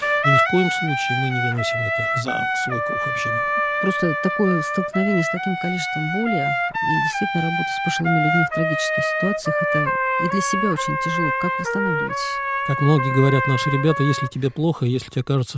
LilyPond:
\new Staff \with { instrumentName = "trumpet" } { \time 4/4 \tempo 4 = 134 d''8 e''8 fis''4 g''4 fis''8 e''8~ | e''4 fis''4 d''2~ | d''2. e''4 | fis''2 f''4 a''4 |
g''2 f''4 dis''4~ | dis''4 d''4 c''4 cis''4 | c''2 ais'4 cis''4~ | cis''4 c''2 cis''4 | }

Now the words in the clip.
Ни в коем случае мы не выносим это за свой круг общения. Просто такое столкновение с таким количеством боли и действительно работа с пожилыми людьми в трагических ситуациях, это и для себя очень тяжело. Как восстанавливаетесь? Как многие говорят наши ребята, если тебе плохо, если тебе кажется,